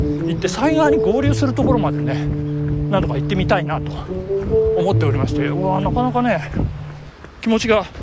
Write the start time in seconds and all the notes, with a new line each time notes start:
0.00 D3
0.18 E3
0.43 F#3
0.64 D3
0.83 A3
1.22 A2
1.59 D3
4.08 F#3
4.27 G3
4.49 A3
4.90 A2
5.28 D3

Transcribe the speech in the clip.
行って災害に合流するところまでね何とか行ってみたいなと思っておりましてうわなかなかね気持ちが